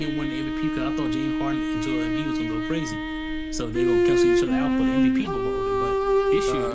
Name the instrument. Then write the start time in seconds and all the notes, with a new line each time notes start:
viola
0.00 D#4
3.74 F4
4.47 C4
5.25 G4